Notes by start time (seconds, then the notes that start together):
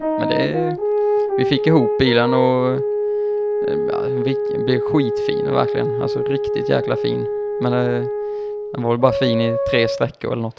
0.00 D#4
0.53 F4
0.77 G#4
1.28 G4
1.52 G#4
2.03 A#4
2.55 G#4
8.99 C#5